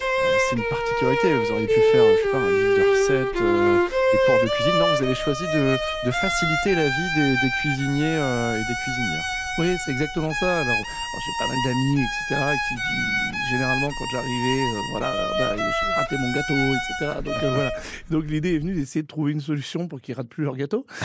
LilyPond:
\new Staff \with { instrumentName = "violin" } { \time 4/4 \tempo 4 = 108 c''4 ais'2 a'4 | g'2 f'4 c''4 | d''4 dis''2 f''4 | g''2 fis''2~ |
fis''2~ fis''8 gis''4 ais''8~ | ais''4. gis''4. fis''4 | gis''4 ais''2 dis''4 | e''4 fis''2 dis''4 | }